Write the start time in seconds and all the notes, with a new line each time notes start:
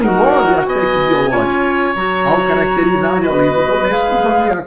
0.00 D#4 F#4 A#4 F#5
0.65 B3 D#5 G#5
1.29 C#4 F4 C#5
1.95 F#3 F#4 A#5
3.22 B3 B4 D#5
3.89 G#3 G#4 F5